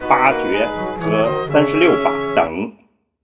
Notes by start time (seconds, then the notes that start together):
0.00 B3 D#4 F#4 B4
0.26 A#3
0.50 G#3 G#4
0.77 F#3
0.98 E3 E4 C#5
1.22 D#3 F#4 C5 D#5
1.48 C#3 G#4 C#5 E5
1.74 C#4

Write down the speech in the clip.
八绝和三十六法等，